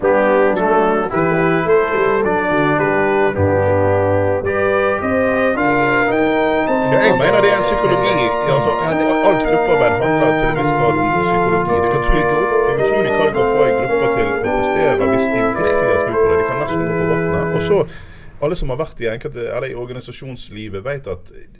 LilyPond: <<
  \new Staff \with { instrumentName = "trumpet" } { \time 4/4 \tempo 4 = 108 g'4 a'4 b'4 c''4 | d''4 b'4 g'2 | d''4 dis''4 f''4 g''4 | a''4 ais''2. |
g''4 f''4 g''4 f''4~ | f''4 d''2 dis''4 | f''2 g''4 e''4 | d''4 c''4 b'2 | }
  \new Staff \with { instrumentName = "horn" } { \time 4/4 d'2 g'4 a'4~ | a'8 fis'8 g'4 d'2 | b'4 c''4 ais'2 | c''4 d''2. |
ais'1 | a'4 ais'2. | c''4 ais'8 gis'8 g'4. a'8 | b'4 a'4 gis'2 | }
  \new Staff \with { instrumentName = "trombone" } { \time 4/4 b4 a4 e'2 | d'2 b2 | g'2 f'4 dis'4~ | dis'4 f'2. |
dis'4. d'8 dis'4 f'4~ | f'2. dis'8 d'8 | c'4 cis'4 d'4 e'4~ | e'1 | }
  \new Staff \with { instrumentName = "tuba" } { \time 4/4 g4 fis4 e4 a8 g8 | fis8 d8 g4 g,2 | g4 c'4 d'4 dis'4 | c'4 ais2. |
dis'4 ais4 dis4 d8 dis8 | f4 ais4. a8 g4 | a4 ais4 b4 c'4 | gis4 a4 e2 | }
>>